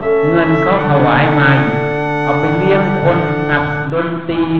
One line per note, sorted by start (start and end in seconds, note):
0.00 0.78 A3
0.00 0.77 C#4
0.00 3.90 A4
0.00 0.78 E5
0.77 3.89 D3
0.77 3.89 D4
0.77 3.89 F#5